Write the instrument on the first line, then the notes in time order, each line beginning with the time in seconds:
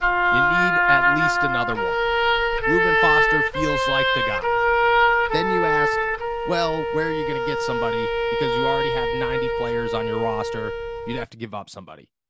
oboe
0.00 F4
1.75 A#4
2.61 A4
3.53 C5
4.42 A#4
5.29 A4
6.19 A#4